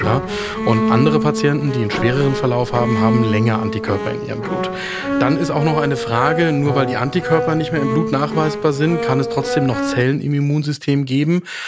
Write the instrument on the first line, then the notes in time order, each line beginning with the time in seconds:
double bass
0.01 F#3
0.27 G#3
0.54 A3
1.65 G#3
1.96 F#3
2.19 G#3
2.76 A3
3.89 G#3
4.47 F#3
5.01 C#4
5.55 A#3
6.11 B3
6.65 B2
7.20 B3
7.75 A3
8.32 G#3
8.87 A#3
9.43 B3
9.71 C#4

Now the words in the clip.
Ja? Und andere Patienten, die einen schwereren Verlauf haben, haben länger Antikörper in ihrem Blut. Dann ist auch noch eine Frage, nur weil die Antikörper Antikörper nicht mehr im Blut nachweisbar sind, kann es trotzdem noch Zellen im Immunsystem geben,